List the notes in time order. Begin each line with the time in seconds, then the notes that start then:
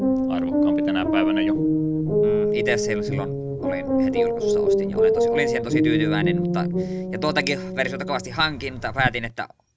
0.00 C4
0.51 D4
1.04 D#4
1.54 D#3
2.09 G#3
3.08 C#3
3.63 C#4
3.87 C4
4.14 A#3
4.40 G#3
4.63 G3
4.95 A3
5.14 A#3
5.69 D#3
6.20 F3
6.72 F#3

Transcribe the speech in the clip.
arvokkaampi tänä päivänä jo. Mm, itse silloin olin heti julkaisussa ostin ja olen, tosi, olin siihen tosi tyytyväinen, mutta ja tuotakin versiota kovasti hankin, mutta päätin, että